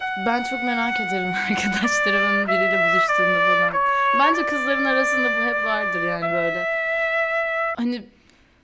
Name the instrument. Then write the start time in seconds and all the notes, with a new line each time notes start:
trumpet
0.00 F#5
1.83 D5
2.47 E5
3.08 D5
3.72 C#5
4.33 D5
6.21 E5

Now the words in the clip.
ben çok merak ederim arkadaşlarımın biriyle buluştuğunda falan. Bence kızların arasında bu hep vardır yani böyle. Hani